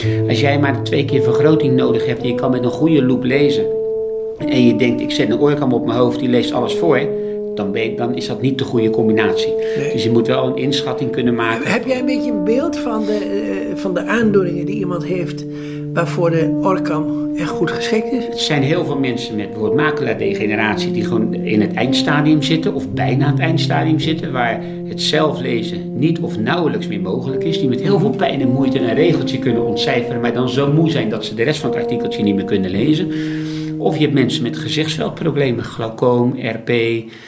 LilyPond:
\new Staff \with { instrumentName = "tuba" } { \time 4/4 \tempo 4 = 55 a,4 a4 b4 a4 | d'2 gis2 | a2. d'4~ | d'4 d2 d'4 |
ais2 a8 g8 f4 | c'4 c4 f2~ | f4 g4 c'4 ais4 | gis4 ais4 dis2 | }